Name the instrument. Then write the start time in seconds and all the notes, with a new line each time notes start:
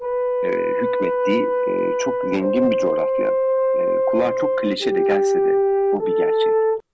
horn
0.00 B4
2.41 C5
4.80 G4
5.99 A4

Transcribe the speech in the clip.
e, hükmettiği e, çok zengin bir coğrafya. E, kulağa çok klişe de gelse de bu bir gerçek.